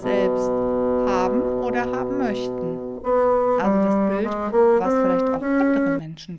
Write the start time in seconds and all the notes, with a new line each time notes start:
0.00 B2
3.02 B3
3.61 G3
4.23 G#3
4.51 A#3
4.83 C4
5.39 C#4